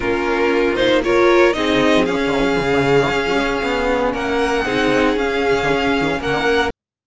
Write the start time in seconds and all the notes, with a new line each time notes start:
0.00 A#3 C#4 F4 A#4
0.75 D#4 C5
1.03 F4 A#4 C#5
1.53 C4 D#4 G#4 D#5
2.05 C#4 F5
2.57 C#3
3.10 C#4
3.62 B3
4.12 A#3 A#4 F#5
4.64 C4 D#4 G#4
5.16 C#4 F5
6.20 A#3 A#4 F#5